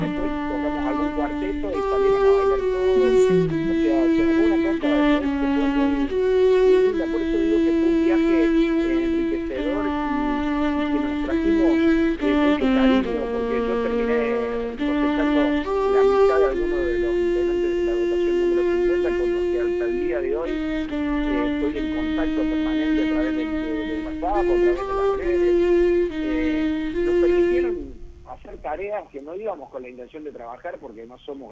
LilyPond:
\new Staff \with { instrumentName = "viola" } { \time 4/4 \tempo 4 = 69 d'2 g'4 fis'4 | e'4. d'8 cis'4 fis'4 | e'2. d'4~ | d'4 e'4 d'8 c'8 ais4~ |
ais4 d'4 g'4 f'4~ | f'2.~ f'8 dis'8 | d'4 dis'2. | f'8 g'8 f'4 dis'4 f'4 | }